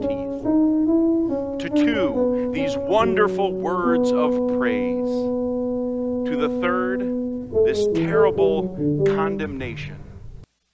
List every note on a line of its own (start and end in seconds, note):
0.00 0.43 C#4
0.44 0.86 D#4
0.86 1.28 E4
1.28 1.70 C#4
1.70 1.92 D4
1.92 2.13 C#4
2.13 2.56 B3
2.56 2.99 C#4
2.99 3.83 F#3
3.83 7.47 B3
7.53 7.72 A3
7.72 7.91 G#3
7.91 8.11 E3
8.11 8.32 A3
8.36 8.56 G3
8.56 8.77 F#3
8.77 8.98 D3
8.98 9.41 G3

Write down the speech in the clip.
teeth. To two, these wonderful words of praise. To the third, this terrible condemnation.